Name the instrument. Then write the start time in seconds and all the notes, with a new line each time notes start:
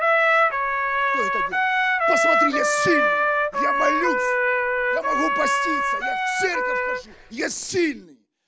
trumpet
0.00 E5
0.50 C#5
1.51 F#5
1.99 E5
2.52 D5
3.53 C#5
4.02 B4
5.02 C#5
6.01 F#5
6.53 B4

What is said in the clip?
Кто это делал? Посмотри, я сильный, я молюсь, я могу поститься, я в церковь хожу, я сильный.